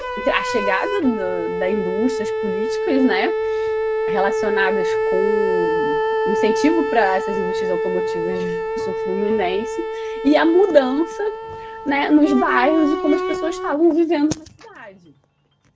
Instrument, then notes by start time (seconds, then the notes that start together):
violin
0.00 B4
1.02 A4
12.23 G4
12.48 F#4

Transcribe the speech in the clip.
entre a chegada do, da indústria, as políticas, né, relacionadas com incentivo para essas indústrias automotivas do Fluminense e a mudança né, nos bairros e como as pessoas estavam vivendo na cidade.